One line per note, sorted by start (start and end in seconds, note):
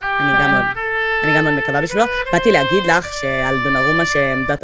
0.01 0.75 G4
0.75 1.89 A4
1.89 2.25 B4
2.25 3.01 C5
3.02 4.54 D5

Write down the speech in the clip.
אני גם מאוד. אני גם מאוד מקווה בשבילו. באתי להגיד לך שעל דונרומה שעמדת